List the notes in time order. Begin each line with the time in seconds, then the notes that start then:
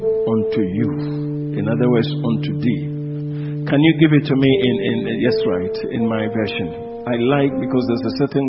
0.00 A3
0.71 D3
4.48 G3
5.23 A3
5.97 A#3
7.47 C4